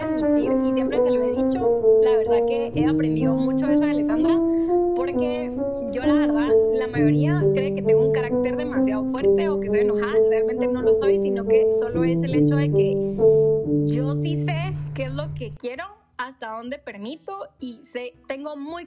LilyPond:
\new Staff \with { instrumentName = "tuba" } { \time 4/4 \tempo 4 = 132 dis'8 d'8 c'4 b4 c'8 ais8 | a4 ais4 dis4 c'4 | d'4 dis'16 e'4 f'4 b8.~ | b16 cis'4 d'4 a4 d8.~ |
d16 g4 a4 b4 c'8.~ | c'16 g4 gis4 a4 b8 a16~ | a16 g4 a4 e8. d4 | g4 a4 d2 | }